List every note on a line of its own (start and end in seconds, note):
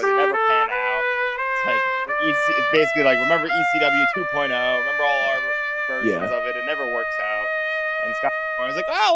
0.02 0.33 G4
0.33 0.67 A4
0.70 1.37 B4
1.37 2.06 C5
2.08 2.76 D5
2.76 3.45 E5
3.48 4.13 F5
4.13 6.19 D5
6.20 8.96 D#5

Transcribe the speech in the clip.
Yes. They never pan out. It's like remember EC. It's basically like remember ECW 2.0. oh, Remember all our versions Yeah. of it. It never works out. And Scott Moore was like, "Oh,